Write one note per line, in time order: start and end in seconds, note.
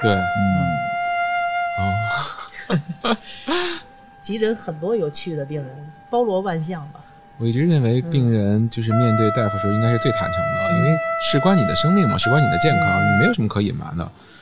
0.00 2.22 F5
2.22 8.89 G5
8.89 12.21 E5
12.21 13.32 F5